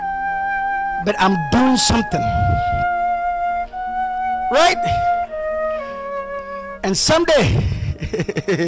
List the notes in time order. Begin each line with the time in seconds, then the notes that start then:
0.00 G5
1.10 G#5
2.10 F5
3.69 F#5
4.74 F5
5.28 D#5
5.78 C#5